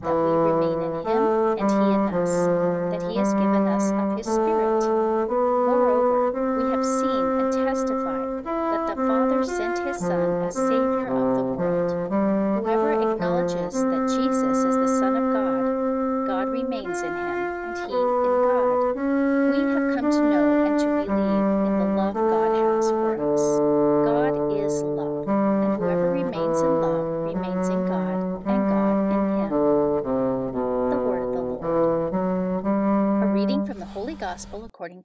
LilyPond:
\new Staff \with { instrumentName = "bassoon" } { \time 4/4 \tempo 4 = 57 e4 a8 g8 f4 g4 | a4 b4 c'2 | e'8 c'8 f'8 f8 c'8 c8 f8 g8 | a8 f8 c'2. |
f'4 b4 cis'4 d'4 | g4 a4 d2 | g8 f8 e4 fis4 g4 | d8 c8 b,4 e8 fis8 g4 | }